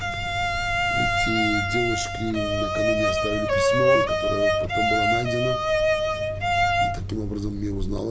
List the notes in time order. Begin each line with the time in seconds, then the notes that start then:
0.00 F5
2.33 D#5
3.48 C#5
4.06 D#5
4.69 F5
5.24 D#5
6.40 F5